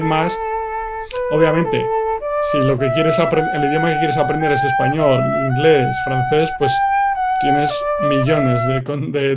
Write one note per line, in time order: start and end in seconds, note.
0.00 1.09 A4
1.11 1.64 B4
1.64 2.19 A4
2.20 2.75 D5
2.78 3.31 E5
3.31 4.39 F#5
4.39 4.94 G5
4.97 5.49 E5
5.49 6.59 F#5
6.60 7.14 G5
7.14 7.69 F#5
7.69 8.24 D5
8.25 8.80 E5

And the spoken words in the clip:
más, obviamente, si lo que quieres el idioma que quieres aprender es español, inglés, francés, pues tienes millones de, de